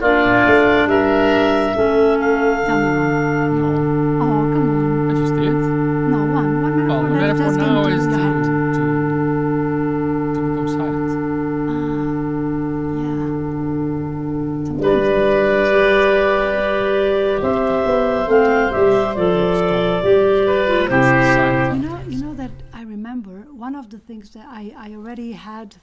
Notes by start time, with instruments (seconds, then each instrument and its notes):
0.00 tuba A#3, clarinet D4 D5, oboe F4
0.46 tuba A3
0.86 tuba G3, oboe A#4, clarinet E5
1.74 tuba A3, clarinet C#4, oboe A4
2.19 clarinet F5
2.60 tuba D3, clarinet D4
3.49 clarinet F#5
14.80 tuba G3, oboe B4, clarinet D5
15.70 clarinet G4
17.41 tuba C4, oboe C5, clarinet E5
17.86 tuba B3
18.26 tuba A3, clarinet C4 F5
18.70 tuba G3, clarinet G4 E5
19.15 tuba F3, clarinet A4 D5
20.03 tuba G3, clarinet G4
20.46 oboe B4
20.67 clarinet F4
20.86 tuba C3, clarinet E4 C5, oboe G4